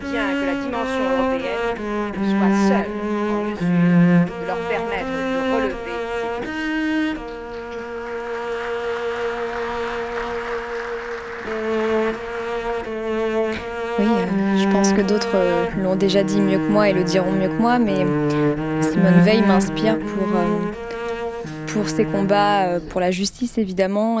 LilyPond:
\new Staff \with { instrumentName = "cello" } { \time 4/4 \tempo 4 = 84 cis'4 c'4 ais8 gis8 g4 | gis4 f4 ais4 c'4 | ais4 dis'4 ais2~ | ais1 |
a4 ais4 a4 ais4 | g4 ais4 dis2~ | dis4 d4 dis8 f8 g8 dis8 | gis4 ais4 dis2 | }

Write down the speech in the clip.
bien que la dimension européenne soit seule en mesure de leur permettre de relever ces défis. Oui, euh, je pense que d'autres euh, l'ont déjà dit mieux que moi et le diront mieux que moi, mais Simone Veil m'inspire pour, euh, ses combats pour la justice, évidemment,